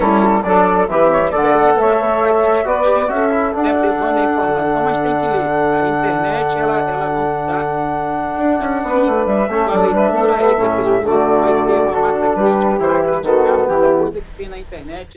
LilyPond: <<
  \new Staff \with { instrumentName = "flute" } { \time 4/4 \tempo 4 = 136 a'4 d''4 e''4 fis''4 | e''2 d''4 e''4 | fis''1~ | fis''1~ |
fis''1~ | fis''4 e''4 d''8 e''4.~ | e''4 d''2 a'4 | b'4 c''8 b'8 a'4 g'4 | }
  \new Staff \with { instrumentName = "saxophone" } { \time 4/4 e'4 a'4 b'8 cis''8 d''4 | cis''2 b'4 a'4~ | a'1~ | a'1~ |
a'1 | b'4. a'4 b'8 a'4~ | a'8 g'8 fis'2. | g'2 fis'4 e'4 | }
  \new Staff \with { instrumentName = "trombone" } { \time 4/4 cis'4 d'4 g'4 a'4~ | a'2 fis'8 g'8 fis'8 e'8 | d'1~ | d'1~ |
d'1~ | d'4. cis'8 d'4. b8 | cis'4 a2 d'4~ | d'4 e'4 b2 | }
  \new Staff \with { instrumentName = "bassoon" } { \time 4/4 g4 fis4 e4 d4 | a2 b4 cis'4 | d'2 d2~ | d1~ |
d2. d'8 cis'8 | b8 a8 g8 a8 fis8 g8 a4 | a,4 d2. | g4 e4 dis4 e4 | }
>>